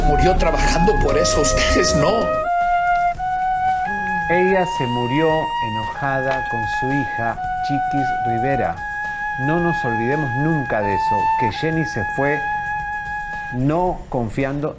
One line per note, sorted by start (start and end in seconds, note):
0.00 0.35 F#5
0.38 1.05 G#5
1.05 2.43 D#5
2.43 3.13 F5
3.16 3.85 F#5
3.85 4.53 G#5
4.53 5.93 A#5
5.94 7.33 G#5
7.34 8.73 F#5
8.75 10.80 G#5
10.80 11.50 A5
11.52 13.62 G#5